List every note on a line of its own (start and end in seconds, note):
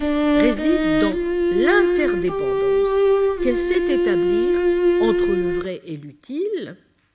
0.00 0.55 D4
0.57 1.11 D#4
1.11 2.24 F4
2.27 3.37 G4
3.37 5.63 F4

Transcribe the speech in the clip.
réside dans l'interdépendance qu'elle sait établir entre le vrai et l'utile,